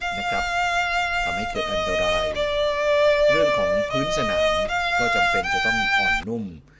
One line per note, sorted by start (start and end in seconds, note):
0.00 1.54 F5
1.54 2.32 D#5
2.35 3.90 D5
3.90 4.68 D#5
4.68 5.43 F5
5.43 6.21 G5